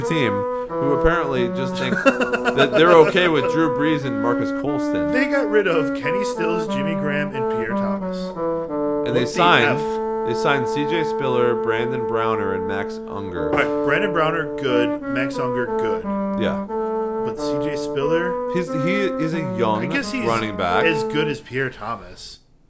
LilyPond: \new Staff \with { instrumentName = "bassoon" } { \time 4/4 \tempo 4 = 90 b4 e4 fis4 b,4~ | b,4 b4 cis'4 d'4~ | d'8 cis'8 b8 a8 g4 a8 g8 | fis8 e8 d4 a2~ |
a1 | d2 d'8 cis'8 b8 a8 | g4 a4 d4 b4 | c'4 fis4 gis4 a4 | }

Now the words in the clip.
team, who apparently just think that they're okay with Drew Brees and Marques Colston, They got rid of Kenny Stills, Jimmy Graham, and Pierre Thomas. and they what the signed F? They signed C.J. Spiller, Brandon Browner, and Max Unger. All right, Brandon Browner, good. Max Unger, good. Yeah, But CJ Spiller, he's he is a young I guess he's running back. as good as Pierre Thomas.